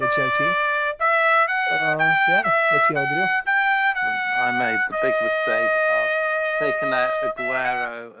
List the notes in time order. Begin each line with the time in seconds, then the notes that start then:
0.00 D5
0.99 E5
1.47 F#5
1.98 G5
2.43 E5
2.94 F#5
3.45 G5
3.94 F#5
4.91 D#5
7.36 E5
7.63 F#5